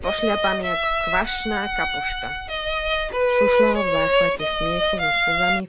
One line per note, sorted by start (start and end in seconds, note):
0.03 0.62 D#5
0.62 1.24 E5
1.24 2.48 F#5
2.48 3.11 D#5
3.12 3.74 B4
3.74 4.37 C#5
4.39 4.99 D#5
4.99 5.60 F5